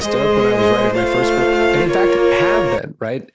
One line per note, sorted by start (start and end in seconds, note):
0.00 0.94 G#3
0.00 0.92 G#4
0.00 1.88 C5
0.00 0.92 D#5
0.92 1.86 A3
0.92 2.77 F4
0.92 1.87 F5
1.86 2.79 A#3
1.86 2.79 A#4
1.86 2.79 C#5